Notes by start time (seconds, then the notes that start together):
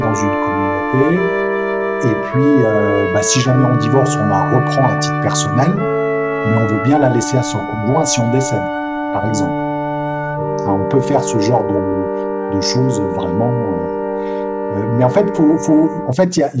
0.00 D4 F4 A4 D5
1.13 G3 E4 A#4
2.30 A3 A4 C#5
3.44 D3 F#4 D5
5.76 A3 C#4 E5
6.91 D4 F#5
9.23 D3
10.36 G3 A#4 G5